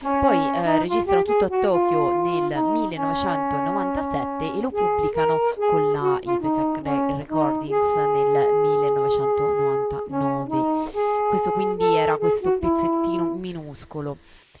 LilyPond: \new Staff \with { instrumentName = "saxophone" } { \time 4/4 \tempo 4 = 143 cis'4. dis'8 f'8 g'8 gis'8 fis'8 | f'2 dis'4 cis'4~ | cis'2.~ cis'16 gis'8.~ | gis'16 ais'4 gis'4 fis'8 f'8 dis'8.~ |
dis'16 cis'4 dis'4 gis'4.~ gis'16~ | gis'1 | cis'4 dis'4 gis'2 | a'4 gis'8 fis'8 e'2 | }